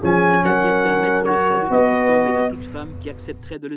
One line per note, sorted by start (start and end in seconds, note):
0.00 0.43 F3
0.00 1.26 C#4
0.00 0.42 G#4
0.00 0.44 G#5
0.43 1.69 F#3
0.43 1.71 A#4
0.43 1.24 F#5
1.24 2.52 F#4
1.24 1.66 C#5
1.69 2.53 B3
1.69 2.55 B4
1.69 2.55 D#5